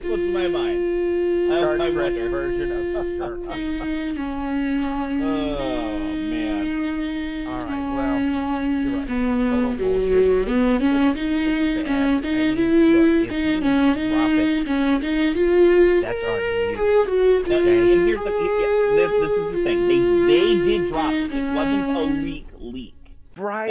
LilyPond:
\new Staff \with { instrumentName = "viola" } { \time 4/4 \tempo 4 = 86 f'1~ | f'4 dis'4 cis'2 | dis'2. cis'4~ | cis'4 b4 fis4 b8 cis'8 |
dis'4 cis'8 dis'8 e'4 dis'8 cis'8 | dis'4 cis'8 dis'8 f'4 ais'4 | gis'8 fis'8 f'4 gis'2 | f'2 dis'8 cis'4. | }